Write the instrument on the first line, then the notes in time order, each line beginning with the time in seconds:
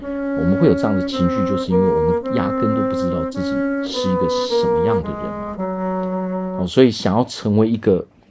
bassoon
0.00 C#4
1.11 C4
1.69 A#3
2.22 C4
3.32 C#4
3.92 B3
4.48 A#3
5.02 G#3
5.56 F#3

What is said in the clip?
我们会有这样的情绪，就是因为我们压根都不知道自己是一个什么样的人嘛。哦，所以想要成为一个